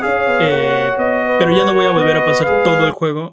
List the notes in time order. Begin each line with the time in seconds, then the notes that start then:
0.00 C#4 G#4 C#5 F5
0.26 B3
0.48 A#3 F#4 F#5
0.97 B3 D#5
1.25 B4
1.49 F#3 C#5
1.70 A#4
1.95 B3 B4 D#5
2.42 G#4 F5
2.49 G#3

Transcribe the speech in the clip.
Eh, pero ya no voy a volver a pasar todo el juego.